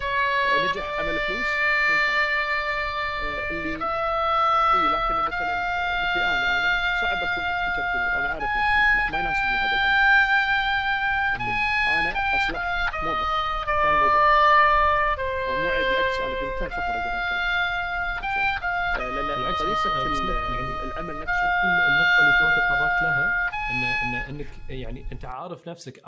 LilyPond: \new Staff \with { instrumentName = "oboe" } { \time 4/4 \tempo 4 = 79 cis''4 d''2.~ | d''4 e''2 f''4~ | f''2. gis''4 | g''2. gis''4 |
g''8 f''8 dis''4 d''2 | c''2 f''2 | g''8 f''8 dis''2. | f''2. gis''4 | }